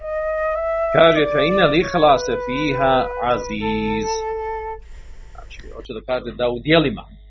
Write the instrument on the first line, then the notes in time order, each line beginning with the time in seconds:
flute
0.00 D#5
0.55 E5
1.15 D5
1.80 C#5
2.06 B4
3.60 A4